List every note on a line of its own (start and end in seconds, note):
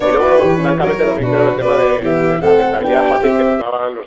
0.00 0.40 B3
0.00 0.19 D4
0.00 0.19 C#5
0.00 0.38 D5
0.19 0.39 F#4
0.19 0.80 B4
0.38 0.81 E3
0.38 0.57 G4
0.38 1.18 C#5
0.57 0.77 C#4
0.79 1.18 F#3
0.79 0.99 F#4
0.79 1.21 A#4
1.01 1.21 E4
1.18 1.59 B2
1.18 1.59 D4
1.18 1.61 F#4
1.18 1.59 B4
1.59 2.01 B3
1.59 2.00 F#4
1.59 2.01 B4
1.59 2.00 D5
2.00 2.41 E3
2.00 2.39 B3
2.00 2.41 G4
2.00 2.40 E5
2.39 2.79 A3
2.39 2.79 C4
2.39 2.81 A4
2.39 2.81 F#5
2.79 3.19 B3
2.79 3.20 D4
2.79 3.23 G5
2.85 3.61 G4
3.20 3.60 C4
3.20 3.61 C4
3.20 3.61 E5